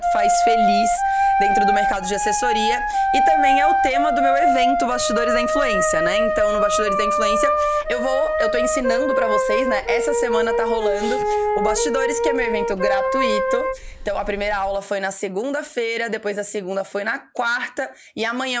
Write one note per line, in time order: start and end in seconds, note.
0.00 0.96 F5
0.96 1.94 G5
1.99 2.92 G#5
2.92 3.90 G5
3.91 4.89 F5
4.89 6.85 D#5
6.85 7.83 D5
7.84 8.82 D#5
8.83 9.81 C5
9.85 10.79 A#4
10.79 11.75 G#4
11.75 12.74 A#4
12.79 13.77 C5